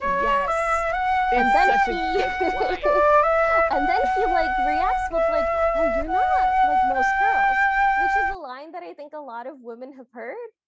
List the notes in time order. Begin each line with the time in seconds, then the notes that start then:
0.00 C#5
0.47 E5
0.93 F#5
1.38 G5
1.84 F#5
2.82 D5
3.22 E5
3.70 F#5
5.10 E5
6.05 F#5
6.93 G5